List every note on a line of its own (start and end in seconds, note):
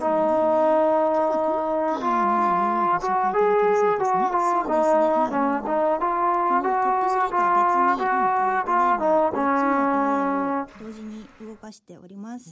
0.00 2.00 D#4
2.01 3.01 F4
3.01 3.33 F#4
3.33 3.99 G#4
3.99 4.32 F#4
4.32 4.65 F4
4.68 5.29 D#4
5.29 5.63 C#4
5.66 6.00 D#4
6.00 6.63 F4
6.63 7.30 F#4
7.31 7.98 F4
7.98 8.65 F#4
8.66 8.98 F4
8.98 9.32 D#4
9.34 10.68 C#4